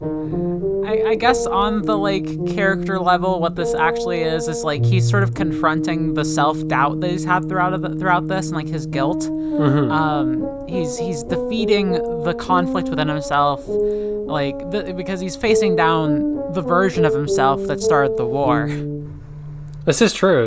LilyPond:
\new Staff \with { instrumentName = "tuba" } { \time 4/4 \tempo 4 = 101 dis8 f8 g8 a8 ais4 dis4 | f2 ais2 | ais,4 dis2.~ | dis2. dis'4 |
d'4 dis'8 cis'8 b8 ais8 b8 gis8 | ais4 c'4 cis'4 gis4 | cis'2 a4 d'8 cis'8 | b8 a8 g4 a4 d4 | }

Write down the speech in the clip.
I, I guess on the like character level, what this actually is is like he's sort of confronting the self doubt that he's had throughout of the, throughout this and like his guilt. Mm-hmm. Um, he's he's defeating the conflict within himself, like the, because he's facing down the version of himself that started the war. This is true.